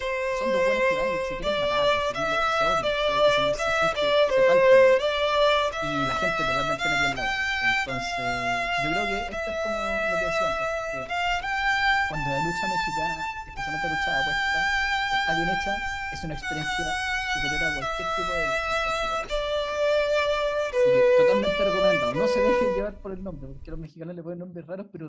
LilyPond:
\new Staff \with { instrumentName = "violin" } { \time 4/4 \tempo 4 = 84 c''2 d''4 e''4 | d''4 e''8 d''8 c''4 d''4 | e''4. f''8 g''4 f''4~ | f''4 e''2~ e''8 f''8 |
g''4 a''2 g''4~ | g''2. fis''4~ | fis''4 e''2 d''4~ | d''4 b'4 d''4 b'4 | }